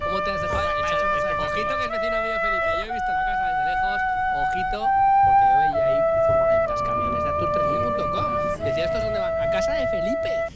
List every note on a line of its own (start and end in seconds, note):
0.00 1.89 D5
1.89 2.84 E5
2.87 4.77 F#5
4.78 5.72 G5
5.72 6.66 E5
6.66 8.57 D5
8.58 10.48 E5